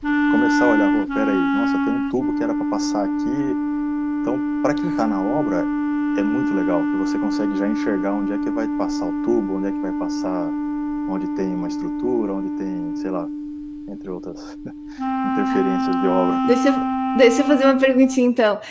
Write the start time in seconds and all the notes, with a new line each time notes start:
0.02 D4
1.07 C#4
2.14 D4
14.98 C4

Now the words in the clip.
começar a olhar, oh, peraí, nossa, tem um tubo que era para passar aqui. Então, para quem está na obra, é muito legal, que você consegue já enxergar onde é que vai passar o tubo, onde é que vai passar, onde tem uma estrutura, onde tem, sei lá, entre outras interferências de obra. Deixa eu, deixa eu fazer uma perguntinha então.